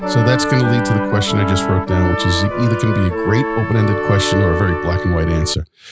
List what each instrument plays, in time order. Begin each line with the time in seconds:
0.00 bassoon F#3, clarinet D4, oboe A4, flute D5
0.29 bassoon D3
0.61 bassoon G3, oboe G4, flute B4
1.09 oboe F#4
1.25 clarinet C#4, oboe E4, flute A4
1.85 bassoon F#3, clarinet D4, oboe A4, flute D5
2.15 bassoon G#3, clarinet E4
2.49 clarinet F4, oboe B4
3.07 bassoon A3, clarinet E4, oboe A4, flute C#5
3.71 bassoon D3, clarinet F#4, flute D5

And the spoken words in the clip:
So that's going to lead to the question I just wrote down, which is either going to be a great open ended question or a very black and white answer.